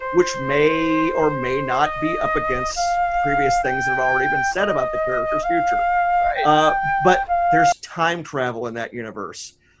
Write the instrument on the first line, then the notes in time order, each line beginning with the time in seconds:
flute
0.00 C5
1.82 D#5
2.75 F5
3.63 G5
4.55 D#5
5.42 F5
6.35 G5
7.27 F5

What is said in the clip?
Which may or may not be up against previous things that have already been said about the character's future Right. uh, but there's time travel in that universe.